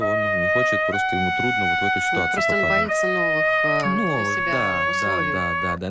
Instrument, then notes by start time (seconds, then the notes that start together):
trumpet
0.00 D#5
0.92 F#5
2.37 E5
2.88 D#5
3.82 C#5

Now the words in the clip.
он не хочет, просто ему трудно вот в эту ситуацию ну, Просто попадать. он боится новых э, новых, для себя да, условий. Да, да, да, да.